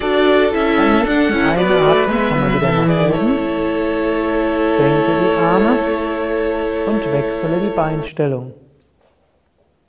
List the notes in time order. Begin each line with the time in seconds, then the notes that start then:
0.00 D4 F#4 A4 D5
0.51 C#4 E4 E5
1.05 D4 F#5
1.29 C#4 E4
1.55 B3 F#4 B4 D5
1.82 A3
2.08 G#3 B3 E5
2.36 F#3
2.60 E3 E4 A4
2.87 G#4 D5
3.11 A3 A4 C#5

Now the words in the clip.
Beim nächsten Einatmen komme wieder nach oben, senke die Arme und wechsle die Beinstellung.